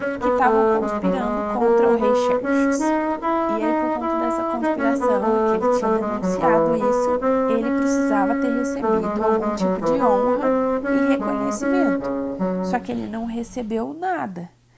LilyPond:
\new Staff \with { instrumentName = "bassoon" } { \time 4/4 \tempo 4 = 150 cis'8 b8 a4 gis8 fis8 gis4 | ais4 b4 cis'4 dis'4 | e'4 dis'4 e'4. dis'8 | cis'8 b8 a4 b8 a8 gis8 fis8 |
e4 b4 c'4 cis'4~ | cis'2 a8 gis8 a8 gis8 | fis8 e8 b4 c'4 cis'4 | gis4 cis'4 cis4 fis4 | }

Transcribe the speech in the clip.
que estavam conspirando contra o rei Xerxes. E aí, por conta dessa conspiração e que ele tinha denunciado isso, ele precisava ter recebido algum tipo de honra e reconhecimento. Só que ele não recebeu nada.